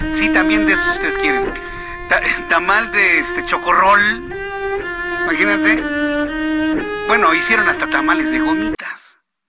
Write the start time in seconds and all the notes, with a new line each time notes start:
0.00 D#4
0.71 F4
0.95 G4
1.49 F4
4.31 G4
4.82 F4
5.29 D#4
5.80 D4
6.27 D#4
6.80 G#4
7.25 F4
7.74 D#4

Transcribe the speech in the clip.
Sí, también de eso, si ustedes quieren. tamal de este chocorrol. Imagínate. Bueno, hicieron hasta tamales de gomitas.